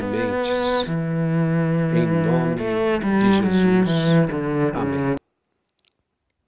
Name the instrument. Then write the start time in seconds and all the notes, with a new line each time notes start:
cello
0.00 B3
0.86 E3
2.58 A3
3.02 G3
3.43 F#3
3.86 E3
4.31 D3
4.75 C#3